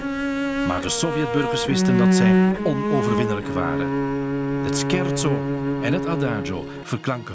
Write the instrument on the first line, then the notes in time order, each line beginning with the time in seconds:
cello
0.00 C#4
0.83 A#3
1.69 F#3
2.56 G#3
3.41 C#3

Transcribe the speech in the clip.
Maar de Sovjetburgers wisten dat zij onoverwinnelijk waren. Het scherzo en het adagio verklanken